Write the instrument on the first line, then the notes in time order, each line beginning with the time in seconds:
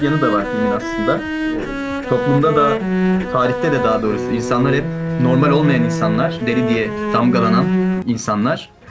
cello
0.00 D#4
0.41 B3
0.80 E4
1.17 D#4
1.65 C#4
2.03 B3
2.42 A3
2.80 F#3
3.23 B3
4.03 B2
4.79 E3
6.39 A3
6.84 G#3
7.23 F#3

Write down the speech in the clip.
yanı da var filmin aslında. E, Toplumda da tarihte de daha doğrusu insanlar hep normal olmayan insanlar, deli diye damgalanan insanlar.